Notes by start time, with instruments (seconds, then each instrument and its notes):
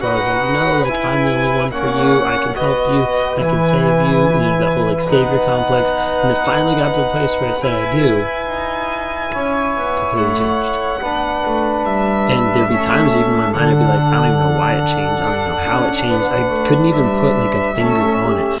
0.00 double bass D#4, trombone F#4, saxophone B4, violin F#5
0.84 double bass E4, trombone E4, violin G#5
1.70 double bass A#3, trombone C#4, saxophone C#5, violin F#5
2.54 double bass B3, trombone F#4, saxophone B4, violin D#5
3.37 double bass E3, trombone E4, violin G#5
5.06 double bass B3, trombone D#4, violin F#5
7.62 trombone E4, double bass E4, violin G#5
8.46 double bass D#4
9.33 double bass C#4, saxophone C#5
9.76 double bass B3
10.14 double bass A3, violin F#5
10.99 double bass B3, trombone D4, saxophone B4
11.45 double bass A3
11.83 double bass G3, violin E5
12.70 double bass A3, trombone C#4, saxophone A4
13.53 double bass D3, trombone D4, violin F#5
15.23 double bass D4
15.66 double bass C#4
16.07 double bass B3, saxophone B4
16.49 double bass A3
16.92 double bass G3, violin E5
17.75 double bass A3, trombone C#4, saxophone A4
18.22 saxophone G4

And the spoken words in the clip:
where i was like no like i'm the only one for you. I can help you. I can save you you know that whole like savior complex. And then finally got to the place where i said i do completely changed and there'd be times even in my mind i'd be like i don't even know why it changed. I don't even know how it changed. I couldn't even put like a finger on it.